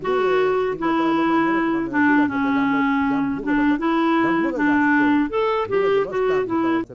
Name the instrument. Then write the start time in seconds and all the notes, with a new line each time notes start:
clarinet
0.02 F#4
0.78 E4
1.91 D4
2.27 C#4
3.42 D4
3.78 E4
4.54 D4
5.29 A4
5.68 G4
6.09 F#4
6.46 E4